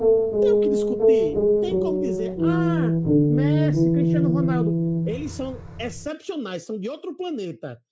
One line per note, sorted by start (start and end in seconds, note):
0.00 0.32 A3
0.32 0.99 G#3
0.99 1.33 A3
1.35 1.68 G#3
1.70 2.37 F#3
2.37 3.04 E3
3.06 3.73 D3
3.73 5.08 E3